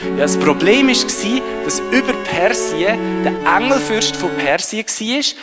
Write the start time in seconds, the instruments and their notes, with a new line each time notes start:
0.00 cello F#3, viola A3, violin C#4 F#4
0.57 cello G#3, viola B3
1.12 cello A3, viola C#4, violin F#4 C#5
1.70 cello G#3
2.24 viola F#4, violin A4
2.30 cello A3
2.82 cello F#3, viola E4
3.39 cello D3, viola D4, violin F#5
3.99 viola C#4